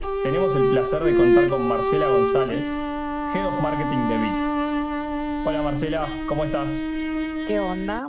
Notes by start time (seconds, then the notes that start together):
0.02 G4
1.02 F4
1.48 G4
2.50 D4
6.01 D#4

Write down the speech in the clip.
tenemos el placer de contar con Marcela González, Head of Marketing de Bit. Hola Marcela, ¿cómo estás? ¿Qué onda?